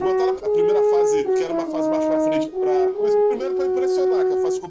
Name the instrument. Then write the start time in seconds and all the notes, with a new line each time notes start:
horn
0.00 F#4
0.42 G#4
1.24 F#4
1.48 E4
1.66 D#4
2.52 F#4
2.94 G#4
3.37 F#4